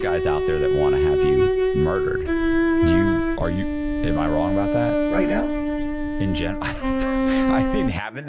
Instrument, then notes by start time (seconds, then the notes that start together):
viola
0.00 F#4
2.26 E4
3.40 D4
6.79 C4